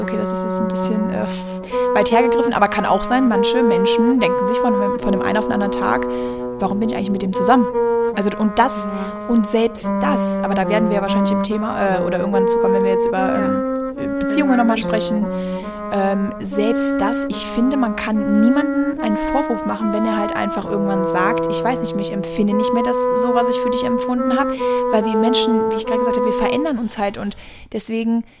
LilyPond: \new Staff \with { instrumentName = "bassoon" } { \time 4/4 \tempo 4 = 72 fis2 b8 ais8 gis4 | ais4 b4 b,2~ | b,8. b8 ais8 gis2 g16~ | g8. f8 g8 gis8 f8 ais4 c'16~ |
c'8. cis'4 f8 fis8 gis4 cis'16~ | cis'8. gis4 cis'4 dis'4 e'16~ | e'8. e2~ e16 b4~ | b4 c'8 b8 a4 b4 | }